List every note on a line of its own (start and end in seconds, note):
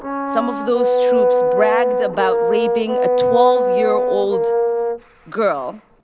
0.00 0.70 C#4
0.70 2.13 B3
2.15 2.84 A#3
2.84 4.27 B3
4.27 4.98 A#3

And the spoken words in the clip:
some of those troops bragged about raping a 12 year old girl